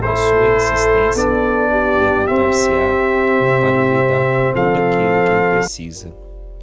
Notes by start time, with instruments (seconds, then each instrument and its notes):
0.00 tuba A3, trombone E4, horn A4, trumpet C5
1.14 tuba B3, trombone D4, trumpet D5
1.71 horn G4
2.27 trombone C4, tuba C4, trumpet E5
3.40 tuba C3
4.54 tuba F3, horn A4, trumpet F5